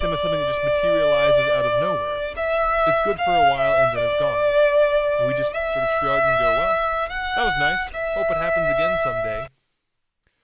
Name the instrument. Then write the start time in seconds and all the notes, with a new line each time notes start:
violin
0.00 D5
2.36 E5
3.18 F5
3.57 E5
3.95 D5
5.53 E5
7.09 F#5
7.93 E5